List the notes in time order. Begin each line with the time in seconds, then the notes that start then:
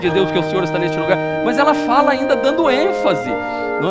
0.00 D#4 A#4 G5
0.07 D#3
1.32 D#4
1.65 D4
1.96 C4 C5
2.28 A#3
2.62 G#3 F5
3.24 A#3 D4 A#4
3.59 G#4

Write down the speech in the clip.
de Deus, que o Senhor está neste lugar. Mas ela fala ainda dando ênfase, não